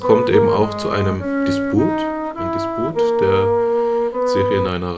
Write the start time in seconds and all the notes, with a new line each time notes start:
0.00 B3
0.30 A#3
0.58 G#3
1.18 C#4
1.76 D#4
2.34 E4
2.94 A#3
4.11 B3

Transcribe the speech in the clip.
kommt eben auch zu einem Disput, ein Disput, der sich in einer